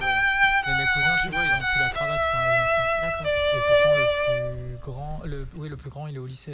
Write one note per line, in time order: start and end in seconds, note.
0.00 0.63 G5
0.63 1.28 F#5
1.32 1.60 G5
1.60 1.93 F#5
1.94 3.23 E5
3.23 4.54 D5